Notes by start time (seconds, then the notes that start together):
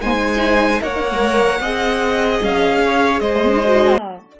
0.00 G#3 D#4 C5 G#5
0.80 A#3 A#4 C#5 F#5
1.60 C4 G#4 D#5
2.43 C#4 F5
2.83 C#5
3.20 G#3 C5 D#5
3.64 F#4